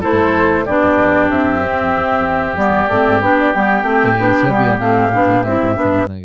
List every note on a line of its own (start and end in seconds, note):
0.00 0.66 A3
0.00 0.65 E4
0.00 0.64 A4
0.00 0.65 C5
0.64 1.29 B3
0.64 1.61 D4
0.64 6.07 G4
0.64 1.29 D5
1.29 2.56 C4
1.29 2.57 E5
1.61 2.56 C4
2.56 2.88 G3
2.56 2.88 B3
2.56 3.20 D5
2.88 3.20 A3
2.88 3.22 C4
3.21 3.53 B3
3.21 3.54 D4
3.21 3.37 G5
3.39 3.53 D5
3.53 3.82 G3
3.53 3.83 B3
3.53 4.79 G5
3.82 4.14 A3
3.82 4.15 C4
4.19 4.47 B3
4.19 4.49 D4
4.47 4.79 G3
4.47 4.79 B3
4.79 5.11 A3
4.79 5.11 C4
4.79 5.43 F5
5.13 5.44 B3
5.13 5.45 D4
5.43 5.76 C4
5.43 5.75 E4
5.43 6.07 E5
5.75 6.07 B3
5.75 6.07 D4